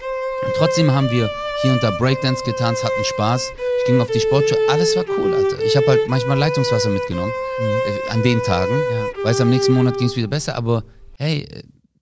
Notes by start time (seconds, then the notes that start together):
0.00 C5
0.99 D5
2.02 C5
3.58 B4
4.07 A4
5.07 G4
5.58 A4
6.08 B4
7.12 C5
8.12 B4
9.14 G4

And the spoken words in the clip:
Und trotzdem haben wir hier und da Breakdance getanzt, hatten Spaß. Ich ging auf die Sportschule, alles war cool, Alter. Ich habe halt manchmal Leitungswasser mitgenommen äh, an den Tagen. Mhm. Ja. Weiß, am nächsten Monat ging es wieder besser, aber hey, äh,